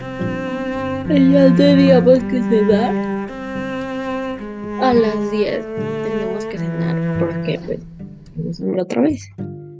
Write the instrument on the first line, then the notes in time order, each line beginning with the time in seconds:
cello
0.00 C4
1.05 F3
2.20 G3
3.28 C4
4.39 G#3
5.46 A3
6.54 E3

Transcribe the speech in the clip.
Ya teníamos que cenar. A las 10 tenemos que cenar porque pues tenemos hambre otra vez.